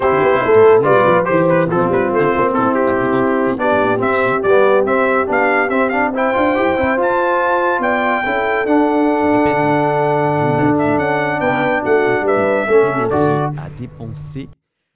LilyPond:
<<
  \new Staff \with { instrumentName = "trumpet" } { \time 4/4 \tempo 4 = 142 c''2 d''4 c''8 b'8 | a'8 b'8 c''4 a'8 g'4.~ | g'8 d''4 e''4 d''4 e''8~ | e''8 f''4 e''8 f''8 g''4.~ |
g''8 a''2 g''4.~ | g''8 fis''2.~ fis''8~ | fis''4. e''8 fis''4 g''4 | fis''4 e''2 d''4 | }
  \new Staff \with { instrumentName = "horn" } { \time 4/4 g'4 a'4 b'4 c''4 | f'2 e'2~ | e'8 g'2.~ g'8~ | g'2~ g'8 c''4.~ |
c''2~ c''8 d''4 a'8~ | a'1~ | a'2. b'4 | fis'4 b'4 a'2 | }
  \new Staff \with { instrumentName = "trombone" } { \time 4/4 e'2 f'4 g'4 | c'1~ | c'8 d'4 c'4 b4 c'8~ | c'8 d'4 c'8 d'8 e'8 f'8 g'8 |
e'8 f'2. e'8~ | e'8 d'2.~ d'8~ | d'1~ | d'2 cis'4 fis'4 | }
  \new Staff \with { instrumentName = "tuba" } { \time 4/4 c'8 b8 a4 g8 f8 e4 | f8 g8 a8 ais8 c'2~ | c'8 b4 c'4 g4 c'8~ | c'8 b4 c'4. d'8 e'8 |
c'8 f'2 b4 cis'8~ | cis'8 d'2 d4.~ | d4 d'4 cis'4 b4 | a4 g4 a4 d4 | }
>>